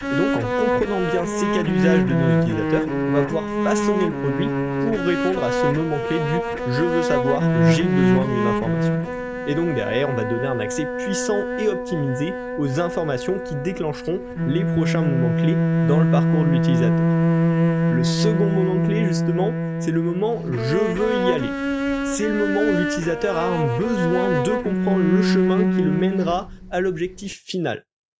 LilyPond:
\new Staff \with { instrumentName = "cello" } { \time 4/4 \tempo 4 = 73 cis'8 b8 ais8 gis8 fis8 e8 dis8 cis8 | gis4 cis4 cis'8 b8 ais4 | b4 e8 fis8 gis8 e8 b4~ | b1~ |
b4. e2~ e8~ | e1~ | e4 a8 b8 cis'4 d'4 | ais4 b4 fis2 | }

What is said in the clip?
Et donc en comprenant bien ces cas d'usage de nos utilisateurs, on va pouvoir façonner le produit pour répondre à ce moment clé du je veux savoir, j'ai besoin d'une information. Et donc derrière, on va donner un accès puissant et optimisé aux informations qui déclencheront les prochains moments clés dans le parcours de l'utilisateur. Le second moment clé, justement, c'est le moment je veux y aller. C'est le moment où l'utilisateur a un besoin de comprendre le chemin qui le mènera à l'objectif final.